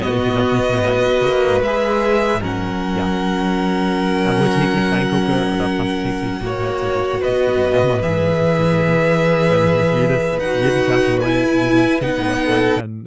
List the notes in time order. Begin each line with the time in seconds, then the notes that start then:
0.00 B3 F#4 D#5
0.84 F#4 B4
1.21 A#3
1.60 G#3 G#4 E5
2.40 F#3 C#4 A#4 F#5
6.40 A#3 F#4 C#5
7.21 B3 B4 D#5
8.01 E3 G#4 E5
10.38 D#4 F#5
10.45 F#4
11.20 E4 G#5
12.01 B3 D#4 F#5
12.45 A4